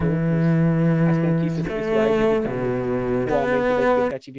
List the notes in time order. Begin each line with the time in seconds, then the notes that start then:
0.00 E3
1.68 A3
2.45 B2
3.29 B3